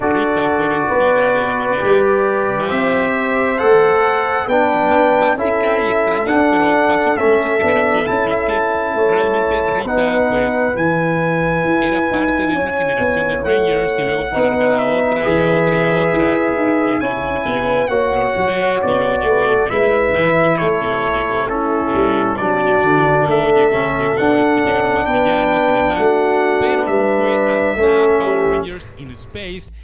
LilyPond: <<
  \new Staff \with { instrumentName = "trumpet" } { \time 4/4 \tempo 4 = 67 d''2. e''4 | fis''4 g''4 e''4 fis''4 | e''4 a''16 e''16 a''4. fis''4 | gis''2. fis''4~ |
fis''8 e''2~ e''8 gis''4 | fis''4 d''4 e''4 cis''4 | a'4 d''4 e''4 fis''4 | g''4 fis''4 e''2 | }
  \new Staff \with { instrumentName = "horn" } { \time 4/4 a'4 b'2 c''4~ | c''4 b'4 a'2~ | a'2 cis''4 b'4~ | b'2 cis''2 |
b'2. cis''8 b'8 | cis''4. b'16 a'16 b'4 a'4 | e'4 fis'4 a'2 | b'4 fis'4 b'4 a'8 g'8 | }
  \new Staff \with { instrumentName = "trombone" } { \time 4/4 fis'2 g'2 | a'4 d'4 e'4 d'4 | cis'8 d'8 e'2 dis'4 | e'1 |
dis'4 gis'2 e'4 | fis'2 e'2 | cis'4 d'4. cis'8 d'4~ | d'2. cis'4 | }
  \new Staff \with { instrumentName = "tuba" } { \time 4/4 d'4 b4 g4 c'4 | a4 b4 cis'4 d'4 | a8 b8 cis'4 a4 b4 | e4 e'8 dis'8 cis'8 b8 a4 |
b4 e4 e'8 dis'8 cis'8 b8 | ais8 fis8 b8 a8 gis8 e8 a4~ | a8 g8 fis8 d8 a4 d'8 cis'8 | b4 a4 g4 a4 | }
>>